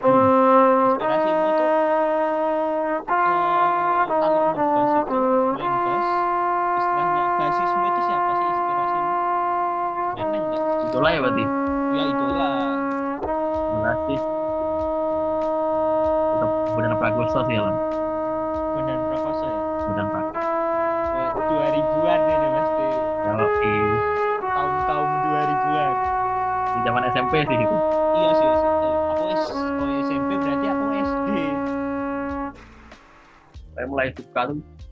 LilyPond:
\new Staff \with { instrumentName = "trombone" } { \time 4/4 \tempo 4 = 59 c'4 dis'2 f'4 | dis'8 d'8 c'8 f'2~ f'8~ | f'2 dis'4 cis'4~ | cis'4 dis'2.~ |
dis'1 | e'4 dis'2 gis'4 | fis'2. dis'4~ | dis'4 cis'2. | }